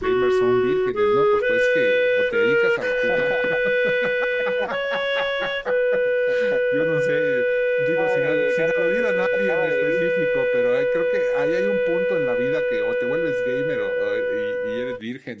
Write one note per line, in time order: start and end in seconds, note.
0.01 0.94 F#4
0.94 1.41 G#4
1.41 2.31 B4
2.31 2.78 A#4
2.81 4.68 B4
4.70 5.64 C#5
5.65 15.01 B4